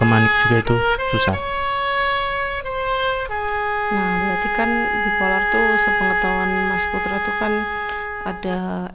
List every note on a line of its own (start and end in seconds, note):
0.00 0.64 G#4
0.65 0.98 A#4
0.98 1.31 C5
1.32 2.64 C#5
2.64 3.29 C5
3.29 8.57 G#4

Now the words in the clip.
ke manik juga itu susah Nah, berarti kan bipolar tuh sepengetahuan Mas Putra tuh kan ada